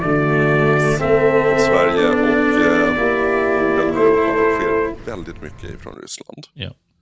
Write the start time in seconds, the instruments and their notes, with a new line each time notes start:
0.00 tuba D3, cello A3, horn F#4, trumpet D5
0.97 tuba A3, cello C4, horn A4, trumpet E5
1.96 tuba B3, cello D4, trumpet D5
2.96 tuba A#3, cello E4, horn G4
3.95 tuba A3, horn A4, trumpet C5